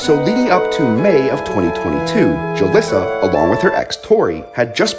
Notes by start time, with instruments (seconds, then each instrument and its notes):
0.00 tuba B3, trombone D#4, horn B4, trumpet F#5
0.51 tuba A3
0.95 tuba G#3, trombone E4, trumpet G#5
1.45 tuba F#3, horn A4
1.90 tuba E3, horn B4
2.39 horn G#4
2.86 tuba A3, horn C#5, trumpet F#5
3.34 trumpet A5